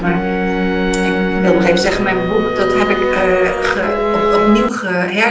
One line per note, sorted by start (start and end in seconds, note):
0.00 1.90 F#3
0.00 1.88 C#4
0.00 1.92 A#4
0.00 1.89 F#5
1.89 2.84 B2
1.89 3.81 F#4
1.89 4.69 B4
1.89 3.77 D#5
2.84 3.30 B3
3.30 3.77 A#3
3.77 4.69 G#3
3.77 4.69 G#4
3.77 4.69 E5